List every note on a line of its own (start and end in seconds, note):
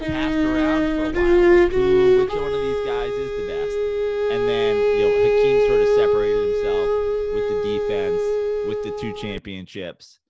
0.00 1.13 D#4
1.14 1.70 F4
1.71 2.27 F#4
2.28 9.36 G#4